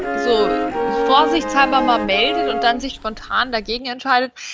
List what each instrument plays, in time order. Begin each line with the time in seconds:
0.00 bassoon C#4, cello F4, violin G#4, flute F5
0.34 bassoon C4, cello D#4
0.69 bassoon A#3, cello C#4, violin A#4, flute G5
1.38 bassoon G#3, cello D#4, violin C5, flute G#5
2.10 bassoon C#3, cello C#4, violin G#4, flute F5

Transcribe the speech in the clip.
so vorsichtshalber mal meldet und dann sich spontan dagegen entscheidet.